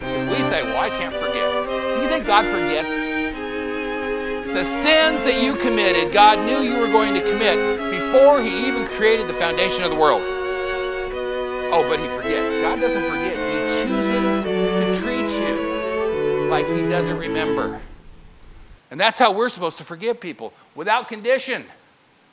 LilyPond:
<<
  \new Staff \with { instrumentName = "violin" } { \time 4/4 \tempo 4 = 108 g''2 d''4 dis''4 | f''4 g''4 gis''2 | f''2 cis''4 dis''4 | f''4 fis''4 e''4 fis''4 |
dis''2 fis''2 | dis''2 e''8 fis''8 g''4 | fis''4 e''4 d''4 e''8 d''8 | cis''4 b'2 a'4 | }
  \new Staff \with { instrumentName = "violin" } { \time 4/4 c''8 d''8 dis''4 d''4 c''4 | ais'2 gis'2~ | gis'8 ais'8 c''4 ais'4 gis'4~ | gis'2. fis'4 |
b'2 cis''2 | b'2 a'4 b'4 | c''4 b'4 a'4 b'4~ | b'8 a'4. gis'4 e'4 | }
  \new Staff \with { instrumentName = "viola" } { \time 4/4 dis'8 d'8 c'4 g'2 | f'4 dis'2. | cis'4 c'4 f'4 dis'4 | cis'4 gis4 cis'2 |
fis'1~ | fis'2 e'2 | dis'4 e'4 fis'4 e'4~ | e'8 fis'16 g'16 fis'4 e'8 d'8 cis'4 | }
  \new Staff \with { instrumentName = "cello" } { \time 4/4 c4 c'4 b4 c'4 | d'4 dis'4 c'2 | cis'4 a4 ais4 c'4 | cis'4 c'4 cis'4 ais4 |
b2 ais2 | b2 c'4 b4 | a4 g4 fis4 gis4 | a4 d4 e4 a,4 | }
>>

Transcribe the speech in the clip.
Because we say, well, I can't forget. Do you think God forgets? The sins that you committed, God knew you were going to commit before He even created the foundation of the world. Oh, but he forgets. God doesn't forget, he chooses to treat you like he doesn't remember. And that's how we're supposed to forgive people without condition.